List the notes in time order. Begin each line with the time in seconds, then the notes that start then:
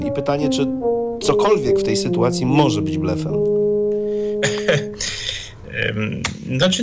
0.00 C#4
0.40 C4
0.81 A#3
1.23 G#3
1.66 G3
2.05 F3
2.45 D#3
3.28 G#3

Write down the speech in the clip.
I pytanie, czy cokolwiek w tej sytuacji może być blefem? Znaczy,